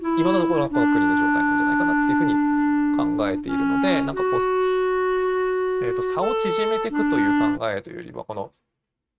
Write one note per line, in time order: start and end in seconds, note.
0.00 0.69 E4
0.69 3.44 D4
3.44 4.12 C#4
4.12 6.19 F#4
6.19 6.88 A4
6.90 7.58 D4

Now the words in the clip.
今のところのこの国の状態なんじゃないかなっていうふうに考えているのでなんかこう、えー、と差を縮めていくという考えというよりはこの